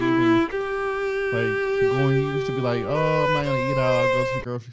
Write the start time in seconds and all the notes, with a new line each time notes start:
0.00 E4
0.50 G4
2.94 B4
3.44 C5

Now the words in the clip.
even like going. You used to be like, oh, I'm not gonna eat out. I'll go to the grocery